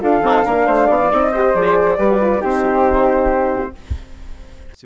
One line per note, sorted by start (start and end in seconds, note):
0.00 0.22 D4
0.00 0.22 F4
0.00 0.45 A4
0.00 1.12 F5
0.22 0.44 C4
0.22 0.41 D#4
0.41 0.67 A#3
0.41 1.07 D4
0.41 0.66 A#4
0.66 0.89 A3
0.66 0.86 C5
0.86 1.11 B3
0.86 1.30 D5
1.10 1.54 C4
1.10 1.32 D#4
1.10 1.55 D#5
1.31 1.53 G4
1.31 1.97 C5
1.53 1.98 F3
1.53 1.97 G#4
1.53 2.43 D5
1.97 2.41 G3
1.97 2.19 G4
1.97 2.41 B4
2.21 2.38 F4
2.38 3.74 C4
2.38 3.70 D#4
2.38 3.72 G4
2.38 3.75 C5